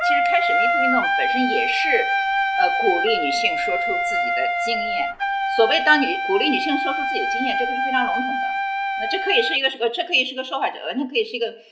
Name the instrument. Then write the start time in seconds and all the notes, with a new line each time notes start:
trumpet
0.00 F5
1.03 G5
3.06 F5
5.19 G5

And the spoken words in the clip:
其实开始 Me Too 运动本身也是 呃鼓励女性说出自己的经验。所谓当女鼓励女性说出自己的经验，这个是非常笼统的。那这可以是一个是个，这可以是个受害者，完全可以是一个